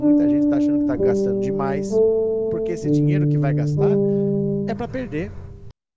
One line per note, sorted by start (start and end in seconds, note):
0.00 0.94 D4
0.98 1.90 G3
1.90 2.83 A3
2.83 3.76 D3
3.77 4.70 G3